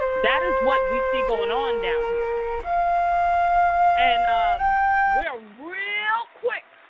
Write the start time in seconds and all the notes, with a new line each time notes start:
0.00 C5
1.32 A#4
2.63 F5
4.57 G5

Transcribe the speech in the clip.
That is what we see going on down here. And um, we're real quick